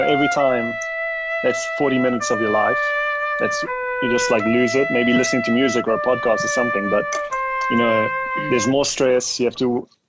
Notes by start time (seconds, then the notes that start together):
0.00 F5
0.38 E5
2.19 D5
3.66 B4
4.39 E5
5.86 D5
7.31 C5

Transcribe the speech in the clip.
every time that's 40 minutes of your life. That's you just like lose it. Maybe listening to music or a podcast or something, but you know, there's more stress. You have to